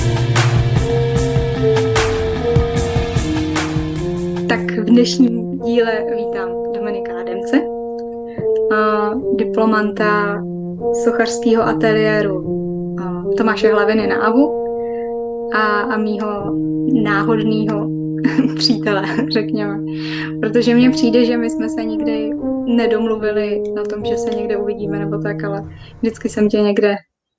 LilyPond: \new Staff \with { instrumentName = "tuba" } { \time 4/4 \tempo 4 = 75 ais,4 ais4 a4 ais4 | dis4 f2 ais4~ | ais2~ ais8 a4 g8~ | g8 f4 ais4 dis4 f8~ |
f8 g8 a8 ais2~ ais8~ | ais8 dis2.~ dis8~ | dis2 dis'4. d'8 | c'8 ais8 gis4 ais4 dis4 | }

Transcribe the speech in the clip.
Tak v dnešním díle vítám Dominika Ademce, diplomanta sochařského ateliéru a, Tomáše Hlaviny na AVU a, a mýho náhodného přítele, řekněme. Protože mně přijde, že my jsme se nikdy nedomluvili na tom, že se někde uvidíme nebo tak, ale vždycky jsem tě někde